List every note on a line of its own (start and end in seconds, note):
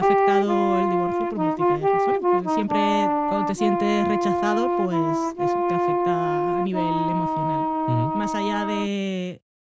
0.00 0.44 G4
0.44 1.33 F4
1.34 1.56 D#4
1.56 1.78 F4
1.79 2.19 G4
2.19 2.41 F4
2.42 2.64 D#4
2.65 3.54 D4
3.55 4.88 F4
4.88 5.32 E4
5.34 6.67 F4
6.69 8.87 D#4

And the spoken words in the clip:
afectado el divorcio por múltiples razones. Porque siempre cuando te sientes rechazado, pues eso, te afecta a nivel emocional. Más allá de